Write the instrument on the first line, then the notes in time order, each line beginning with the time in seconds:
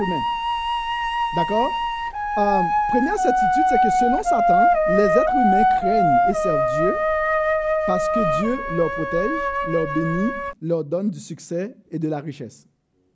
flute
0.00 A#5
2.12 G#5
3.15 F#5
4.24 F5
4.74 D#5
5.26 F#5
5.80 F5
6.32 D#5
8.43 C#5